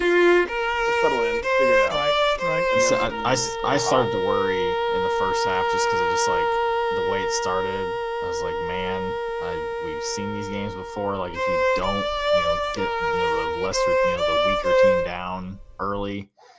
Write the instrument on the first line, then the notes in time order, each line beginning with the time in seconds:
violin
0.00 F4
0.47 A#4
1.43 C5
1.90 D5
2.38 C5
3.09 A#4
11.34 C5
11.83 D5
12.76 A#4
13.72 C5
14.17 D5
14.63 C5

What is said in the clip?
we'll settle in, figure it out. Right, right. And So then I, when I, they s- I start started hot- to worry in the first half just because I just like the way it started. I was like, man, I we've seen these games before. Like if you don't, you know, get you know the lesser, you know, the weaker team down early,